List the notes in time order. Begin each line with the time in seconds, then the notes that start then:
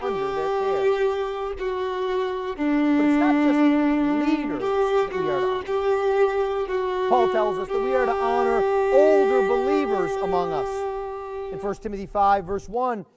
0.00 G4
1.59 F#4
2.56 D4
4.59 G4
5.10 F#4
5.66 G4
6.67 F#4
7.67 G4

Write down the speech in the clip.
under their care. But it's not just leaders that we are to honor. Paul tells us that we are to honor older believers among us. In 1 Timothy 5, verse 1,